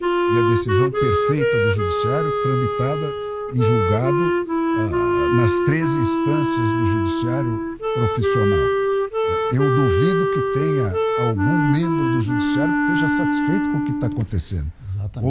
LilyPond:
\new Staff \with { instrumentName = "clarinet" } { \time 4/4 \tempo 4 = 135 f'4. fis'8 gis'4 ais'4 | gis'1 | a'4 f'4 e'4 f'4~ | f'4 e'2.~ |
e'4. a'4 g'4.~ | g'8 a'4 g'2~ g'8~ | g'8 a'4 d'4 e'4 d'8~ | d'1 | }